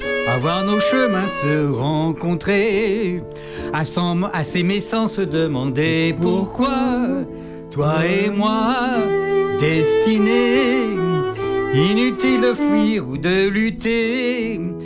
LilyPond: \new Staff \with { instrumentName = "violin" } { \time 4/4 \tempo 4 = 148 cis''4 d''2 cis''4 | a'1~ | a'1~ | a'1~ |
a'1~ | a'2 g'2 | a'4 g'2 fis'4 | g'2 fis'4 d'4 | }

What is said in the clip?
À voir nos chemins se rencontrer, à, à s'aimer sans se demander pourquoi, toi et moi, destinés, inutile de fuir ou de lutter,